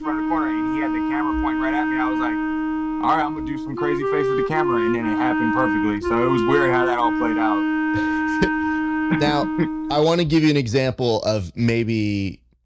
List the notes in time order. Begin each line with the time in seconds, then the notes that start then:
0.00 D#4
3.75 F4
4.00 G4
4.52 F4
4.99 D#4
6.00 F4
6.97 D#4